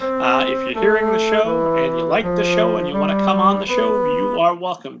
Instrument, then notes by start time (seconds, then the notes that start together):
bassoon
0.00 C4
0.74 A3
1.43 E3
2.22 F3
2.92 G3
3.66 B3